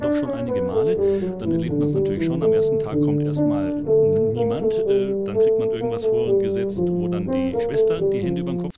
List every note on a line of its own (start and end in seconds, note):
0.00 0.24 D4
0.25 0.47 C#4
0.47 0.71 B3
0.72 0.96 A3
0.96 1.21 G3
1.21 1.44 F#3
1.44 1.68 E3
1.68 1.92 D3
1.92 2.16 G3
2.16 2.40 E3
2.40 2.88 A3
2.91 3.36 D3
3.36 3.84 D4
3.86 4.34 A3
4.36 4.60 A#3
4.61 4.85 A3
4.85 5.33 G3
5.33 5.80 A3
5.80 6.01 A#3
6.01 6.26 A3
6.26 6.75 G3
6.77 7.25 F3
7.27 7.51 C4
7.53 7.72 A#3
7.72 7.96 A3
7.99 8.21 G3
8.21 8.70 F3